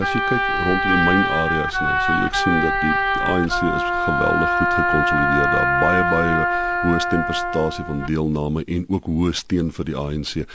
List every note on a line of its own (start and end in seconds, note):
0.01 1.72 G4
1.72 2.30 F#4
2.31 3.47 G4
3.48 8.09 F4